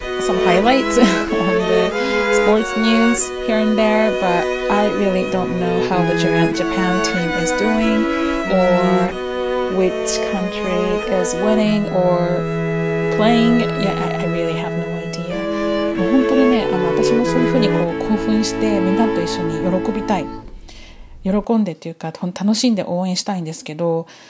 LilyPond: <<
  \new Staff \with { instrumentName = "violin" } { \time 4/4 \tempo 4 = 94 dis''4 e''4 cis''8 dis''8 f''4 | fis''4 dis''2.~ | dis''4~ dis''16 gis''4 fis''4.~ fis''16~ | fis''16 e''2 dis''4.~ dis''16~ |
dis''2~ dis''16 e''4.~ e''16~ | e''1 | d''4 cis''4 b'2 | a'1 | }
  \new Staff \with { instrumentName = "violin" } { \time 4/4 b'2 a'4 b'4 | cis''4 b'2.~ | b'8. a'8 gis'4 cis''4 b'8.~ | b'4~ b'16 ais'4 b'4.~ b'16~ |
b'1~ | b'1~ | b'4 a'2 gis'4 | e'1 | }
  \new Staff \with { instrumentName = "viola" } { \time 4/4 fis'4 e'4. fis'8 gis'4 | fis'1~ | fis'4~ fis'16 e'2 dis'8.~ | dis'16 e'4 fis'2~ fis'8.~ |
fis'16 gis'4 a'8 fis'8 gis'4.~ gis'16~ | gis'1 | e'2 fis'4 e'8 d'8 | cis'1 | }
  \new Staff \with { instrumentName = "cello" } { \time 4/4 b8 a8 gis4 a4 gis4 | ais4 b2.~ | b16 b,4 e4 a4 b8.~ | b16 cis'4 fis4 b4 a8.~ |
a16 gis4 b4 e4.~ e16~ | e1 | gis4 a4 d4 e4 | a,1 | }
>>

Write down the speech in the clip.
some highlights on the sports news here and there but I really don't know how the Japan team is doing or which country is winning or playing yeah I, I really have no idea. もう本当にねあの私もそういうふうにこう興奮してみんなと一緒に喜びたい。喜んでっていうか楽しんで応援したいんですけど